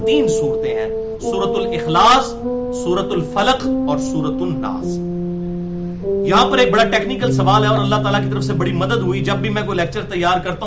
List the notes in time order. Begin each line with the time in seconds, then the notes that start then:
0.00 A3
1.23 A#3
2.40 B3
3.62 C4
4.81 F3
6.02 G3
7.21 C3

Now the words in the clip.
تین صورتیں ہیں سورت الاخلاص سورت الفلق اور سورت الناس۔ یہاں پر ایک بڑا ٹیکنیکل سوال ہے اور اللہ تعالیٰ کی طرف سے بڑی مدد ہوئی۔ جب بھی میں کوئی لیکچر تیار کرتا